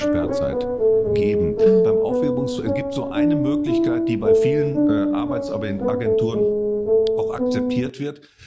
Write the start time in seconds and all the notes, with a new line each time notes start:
0.00 D4
0.28 C#4
0.52 B3
0.78 A3
1.03 G#3
1.57 A3
2.09 B3
2.65 C#4
3.14 D4
3.66 E4
4.23 A3
4.74 D4
5.26 C#4
5.80 B3
6.04 A3
6.33 G#3
6.85 A3
7.38 B3